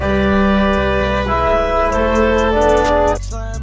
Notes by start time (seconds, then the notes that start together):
0.00 G3 G4 B4 D5
1.27 G#3 E4 E5
1.90 A3 A4 C5
2.51 B3 D4 D5
2.87 G#4